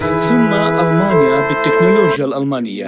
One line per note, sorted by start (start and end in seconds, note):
0.00 1.08 E3
0.00 2.16 E4
0.00 1.09 G#4
0.00 1.09 B4
1.09 2.16 A3
1.09 2.16 A4
1.09 2.16 C5